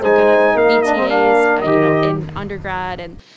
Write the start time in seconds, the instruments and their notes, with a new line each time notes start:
0.00 tuba G#3, trombone D#4, horn C5, trumpet G#5
0.54 tuba A#3, horn A#4, trumpet F5
0.82 trombone D4, trumpet D#5
0.96 trombone C4
1.09 trombone D4, trumpet F5
1.60 tuba D#3, trombone G4, trumpet D#5